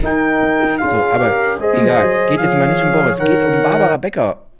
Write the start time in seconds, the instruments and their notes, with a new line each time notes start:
0.00 trombone D#4, tuba D#4, horn A#4, trumpet G5
0.78 tuba C#4, trombone F4, horn G#4, trumpet F5
1.19 trombone G4, horn A#4
1.58 tuba G#3, trombone G#4, horn C5, trumpet D#5
2.01 tuba F#3
2.37 tuba F3, horn C#5, trumpet F5
3.17 tuba D#3, trombone A#4, trumpet F#5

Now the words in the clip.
Ja. So, aber egal, geht jetzt mal nicht um Boris, geht um Barbara Becker.